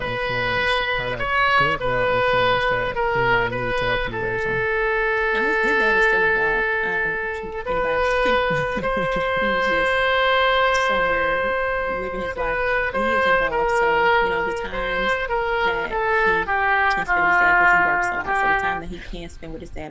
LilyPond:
\new Staff \with { instrumentName = "oboe" } { \time 4/4 \tempo 4 = 102 b'2 cis''4 b'4~ | b'4 ais'4 b'4 a'4~ | a'1~ | a'4 b'2 c''4~ |
c''1~ | c''4 b'4 c''4 ais'4~ | ais'4 c''4 ais'4 a'4 | g'4 f'2 g'4 | }